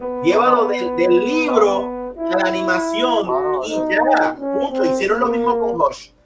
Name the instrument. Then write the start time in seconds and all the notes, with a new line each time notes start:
horn
0.00 B3
2.16 E4
3.25 F#4
3.62 D#4
4.35 C#4
4.68 C4
5.08 A#3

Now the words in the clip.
llévalo del, del libro a la animación y ya, punto. Hicieron lo mismo con Hush.